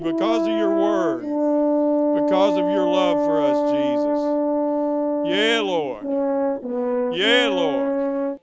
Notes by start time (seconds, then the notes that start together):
0.00 E4
1.20 D4
6.01 C#4
6.62 B3
7.19 C#4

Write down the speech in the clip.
because of your word, because of your love for us, Jesus. Yeah, Lord. Yeah, Lord.